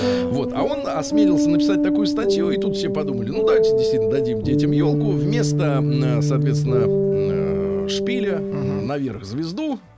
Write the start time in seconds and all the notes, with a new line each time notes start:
0.00 B3
0.57 C#4
1.10 D4
2.21 G3
3.32 A3
4.43 D3
6.66 G3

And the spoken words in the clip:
Вот, а он осмелился написать такую статью, и тут все подумали, ну, давайте действительно дадим детям елку, вместо, соответственно, э, шпиля наверх звезду,